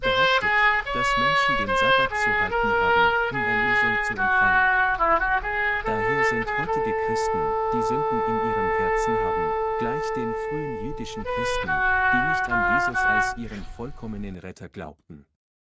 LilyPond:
\new Staff \with { instrumentName = "oboe" } { \time 4/4 \tempo 4 = 144 c''4 gis'4 cis''2 | c''4 gis'4 ais'2 | gis'2 fis'2 | e'8 fis'8 gis'4 a'4. gis'8 |
a'1~ | a'1~ | a'2. b'4 | fis'2 f'4 fis'4 | }